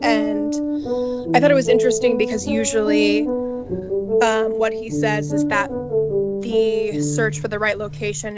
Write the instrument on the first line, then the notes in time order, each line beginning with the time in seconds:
tuba
0.00 D4
0.85 B3
1.25 E3
1.65 A3
2.01 B3
2.46 C#4
2.84 D4
3.25 B3
3.69 F#3
3.88 G3
4.08 A3
4.89 D3
5.29 D4
5.50 C#4
5.69 B3
5.89 A3
6.09 G3
6.50 A3
6.90 D3